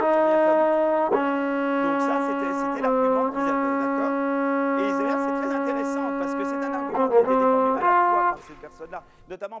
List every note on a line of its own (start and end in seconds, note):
0.00 1.11 D#4
1.13 2.79 C#4
2.79 3.32 C4
3.32 6.93 C#4
6.95 7.09 C4
7.09 7.23 A#3
7.24 7.80 C4
7.80 8.35 F4